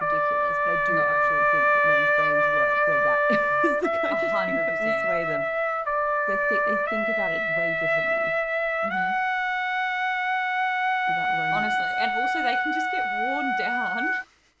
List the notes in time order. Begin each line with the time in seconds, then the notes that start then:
0.00 D5
3.83 E5
5.85 D5
6.86 E5
8.90 F#5